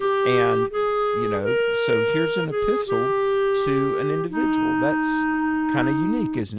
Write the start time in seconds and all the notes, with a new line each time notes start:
0.00 G4
0.70 G#4
1.43 A#4
2.49 G#4
2.86 G4
4.29 D#4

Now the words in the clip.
And, you know, so here's an epistle to an individual. That's kind of unique, isn't